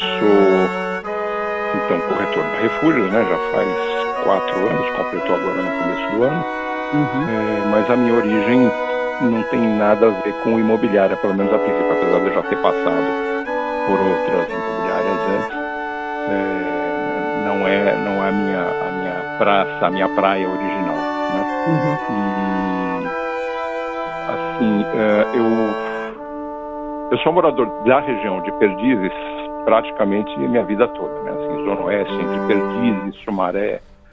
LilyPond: <<
  \new Staff \with { instrumentName = "trumpet" } { \time 4/4 \tempo 4 = 58 fis''4 dis''4 e''4 fis''4 | dis''4 e''4 fis''4 gis''4 | fis''4 gis''2 e''4 | fis''4 gis''4 a''4 fis''4~ |
fis''2.~ fis''16 a''8.~ | a''2~ a''16 g''4.~ g''16~ | g''4~ g''16 fis''2~ fis''8.~ | fis''2. b'4 | }
  \new Staff \with { instrumentName = "violin" } { \time 4/4 cis''4 b'2 cis''4~ | cis''8 b'4 ais'8 b'2~ | b'2. gis'4 | a'4 b'4 cis''4 a'4~ |
a'1~ | a'16 d''8 c''8 b'2~ b'8.~ | b'16 cis''4 a'2~ a'8.~ | a'2. g'4 | }
  \new Staff \with { instrumentName = "trombone" } { \time 4/4 a'4 gis'2 fis'4~ | fis'4 e'4 fis'4 e'4 | dis'4 e'2 b4 | cis'4 d'4 e'4 d'4~ |
d'2.~ d'8. e'16~ | e'16 fis'2 e'4.~ e'16~ | e'4~ e'16 d'2~ d'8.~ | d'1 | }
  \new Staff \with { instrumentName = "bassoon" } { \time 4/4 fis4 gis2 ais4 | b4 cis'4 dis'4 e'4 | b4 e'2 d'4 | cis'4 b4 a4 d'4~ |
d'4 d2~ d16 d'8.~ | d'4~ d'16 dis'4 e'4 e8.~ | e16 a4 d'2~ d'8.~ | d'2 d4 g4 | }
>>